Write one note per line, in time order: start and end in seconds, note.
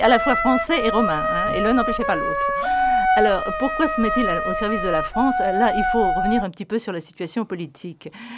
0.01 0.67 E5
0.67 1.99 D#5
1.99 2.63 C#5
2.63 3.28 F#5
3.28 5.09 D#5
5.11 6.43 F#5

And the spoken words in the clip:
à la fois français et romain, hein, et l'un n'empêchait pas l'autre. Alors, pourquoi se met-il au service de la France? Là, il faut revenir un petit peu sur la situation politique.